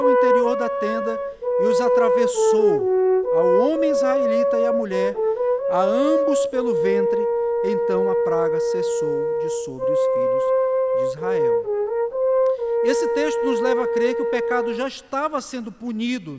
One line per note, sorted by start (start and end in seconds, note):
0.00 0.43 B4
0.43 1.36 C#5
1.41 2.34 B4
2.34 2.56 A4
2.56 2.78 G#4
2.78 3.23 F#4
3.23 3.70 B4
3.72 4.88 C#5
4.90 5.13 B4
5.14 5.36 A4
5.36 5.58 B4
5.58 6.51 C#5
6.52 9.77 A#4
9.77 11.16 C5
11.18 11.64 A#4
11.64 11.87 G#4
11.87 12.10 A#4
12.11 12.58 C5
12.58 14.90 A#4